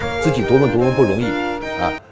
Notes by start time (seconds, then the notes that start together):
0.00 A#3 A#4 C#5 F5
0.19 G#4 C5
0.37 D#4 G4 A#4 G5
0.60 D4 F4
0.77 C4 D#4 C5 G#5
1.19 D4 F4 A#4 F5
1.59 D#4 G5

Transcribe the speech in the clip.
自己多么多么不容易啊！